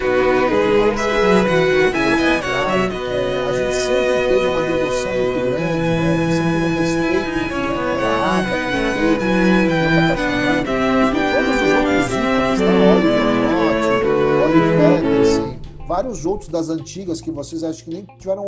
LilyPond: <<
  \new Staff \with { instrumentName = "violin" } { \time 4/4 \tempo 4 = 124 b'2 e''4 fis''4 | gis''4 fis''8 e''8 dis''2~ | dis''2.~ dis''8 gis''8~ | gis''1~ |
gis''8 fis''2~ fis''8 gis''4 | g''4 fis''4 e''4 g''4~ | g''8 f''8 e''4 d''2 | cis''4 b'2 a'4 | }
  \new Staff \with { instrumentName = "violin" } { \time 4/4 fis'4 gis'4 b'2 | e''8 dis''8 cis''4 b'2~ | b'1~ | b'2.~ b'8 cis''8~ |
cis''4. b'2~ b'8~ | b'2 g'2~ | g'2 a'4 e'4~ | e'4 fis'4 e'8 d'8 cis'4 | }
  \new Staff \with { instrumentName = "viola" } { \time 4/4 dis'2 gis'4 fis'4 | e'4 fis'2.~ | fis'2.~ fis'8 e'8~ | e'1~ |
e'4. dis'8 cis'8 dis'8 e'4~ | e'4 d'4 c'4 d'8 c'8 | d'4 c'2 b4 | a2 gis4 e4 | }
  \new Staff \with { instrumentName = "cello" } { \time 4/4 b4 gis4. fis8 e8 dis8 | cis8 b8 ais8 fis8 b2~ | b2~ b8 b,4 e8~ | e2~ e8 e'8 dis'8 cis'8 |
b8 a8 fis8 b8 a8 gis8 fis4 | e4 b4 c'4 b4~ | b4 c'4 fis4 gis4 | a4 d4 e4 a,4 | }
>>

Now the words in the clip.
Eu fico, eu fico conhecido. Muito pelo contrário. É, a gente sempre teve uma devoção muito grande, né? A gente sempre teve um respeito muito grande pela ADA como empresa, pelo Takashamano e por todos os outros ícones, tá? Oliver Nott, Oli Pedersen, vários outros das antigas que vocês acho que nem tiveram a